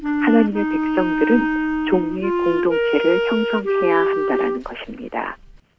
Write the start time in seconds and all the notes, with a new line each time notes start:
0.00 D4
0.51 D#4
2.19 F4
2.67 A#4
3.64 G4